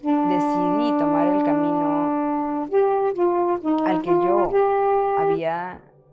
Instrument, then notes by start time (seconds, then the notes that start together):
saxophone
0.00 D4
2.69 G4
3.13 F4
3.60 D#4
4.03 F4
4.48 G4